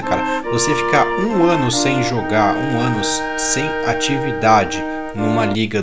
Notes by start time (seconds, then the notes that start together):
0.00 C4 D#4 C5 A5
0.42 A#3 F4 D5 A#5
1.27 C4 D#4 C5 A5
1.69 D4 F4 A#4 F5
2.12 D#4 G5
2.98 D#3
4.72 D#4
5.14 D4 F4 F5